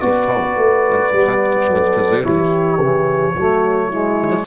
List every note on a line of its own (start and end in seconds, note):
0.00 0.56 B3
0.00 1.12 F#4
0.00 1.69 B4
0.00 2.22 D5
0.56 1.11 A3
1.12 1.67 G3
1.12 2.23 B3
1.67 2.23 F#3
1.67 2.24 A4
2.23 2.78 E3
2.23 2.78 E4
2.23 3.35 G4
2.23 4.44 C#5
2.78 3.34 C#3
2.78 3.36 E3
3.36 4.44 F#3
3.36 3.91 A3
3.36 3.88 F#4
3.88 4.44 G#3
3.88 4.44 E4